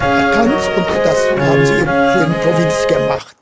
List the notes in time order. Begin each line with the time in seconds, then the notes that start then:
0.00 C#4 G#4 C#5 F5
0.43 F#3 A#4 D#5
0.91 G#3 G#4 C5
1.15 F#4
1.36 C#3 F4 G#4 C#5
1.84 C#4 G#4 C#5 F5
2.27 G#3 C5 D#5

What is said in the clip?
erkannt und das haben sie zu ihrem Provinz gemacht.